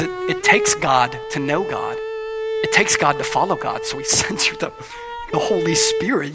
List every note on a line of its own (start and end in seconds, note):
0.00 0.40 F#4
0.40 0.80 G#4
0.84 4.88 A4
4.88 5.28 A#4
5.30 6.08 A4